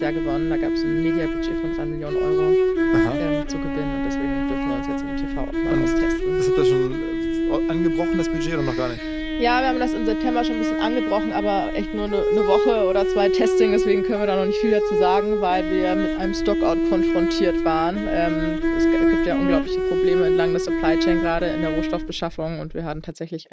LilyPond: \new Staff \with { instrumentName = "viola" } { \time 4/4 \tempo 4 = 87 e'2. fis'4 | e'8 d'8 cis'2. | e'4 fis'4 e'2~ | e'4 dis'2.~ |
dis'4. gis'4 fis'4.~ | fis'8 gis'2 dis'4 e'8~ | e'2 dis'4 e'4 | cis'8 fis'4. e'4 dis'4 | }